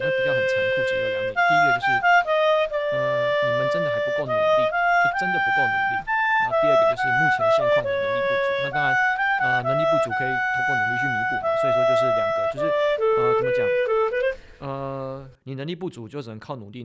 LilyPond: \new Staff \with { instrumentName = "clarinet" } { \time 4/4 \tempo 4 = 134 c''2. f''4 | g''8 f''8 dis''4 d''2~ | d''4. dis''4 f''4 g''8~ | g''4. a''4 e''4 fis''8~ |
fis''8 e''8 d''8 cis''2 fis''8~ | fis''8 g''8 fis''8 e''4 fis''4.~ | fis''4. e''2~ e''8 | d''4 a'4 b'4 a'8 b'16 c''16 | }